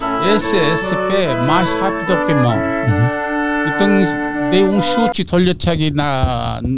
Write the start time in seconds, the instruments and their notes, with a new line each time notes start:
0.00 bassoon A2, clarinet C#4, oboe E4, flute A4
0.21 clarinet D4, flute B4
0.40 bassoon A3, clarinet E4, oboe A4, flute C#5
0.79 bassoon F#3, clarinet F#4, flute D5
1.22 bassoon G#3, clarinet E4, oboe B4, flute E5
1.64 bassoon A3, flute C#5
1.86 oboe A4
2.04 bassoon B3, clarinet D4, flute D5
2.26 oboe G#4
2.46 bassoon C#4, clarinet E4, oboe A4, flute E5
2.86 clarinet D4, bassoon D4, flute F#5
3.69 bassoon D3
4.33 bassoon D4
4.70 bassoon B3, oboe B4, flute F5